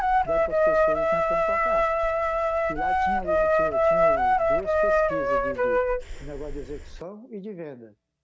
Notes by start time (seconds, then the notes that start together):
0.00 F#5
0.26 E5
0.49 D#5
0.94 E5
2.75 F#5
3.24 D#5
3.71 E5
4.16 F#5
4.38 E5
4.64 D#5
5.09 C#5
5.56 B4